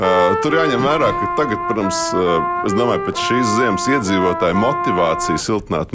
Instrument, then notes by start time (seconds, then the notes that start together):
trombone
0.02 A4
0.47 G4
0.88 F4
1.81 E4
2.25 F4
2.67 G4
3.15 F4
4.05 E4
4.52 F4